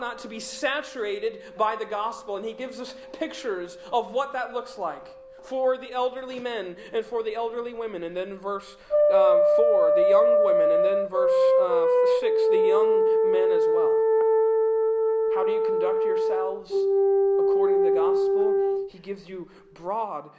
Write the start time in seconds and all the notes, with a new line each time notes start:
0.00 C5
8.90 D5
11.13 C5
11.68 B4
12.22 A4
16.69 G4